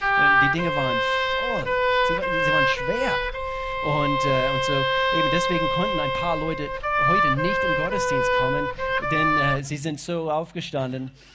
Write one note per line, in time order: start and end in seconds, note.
0.00 0.56 G4
0.57 1.65 C5
1.65 2.20 B4
2.21 2.76 C5
2.76 3.32 B4
3.33 6.80 C5
6.82 7.36 D5
7.36 7.89 C5
7.89 8.73 B4
8.78 9.01 C5
9.01 9.56 D5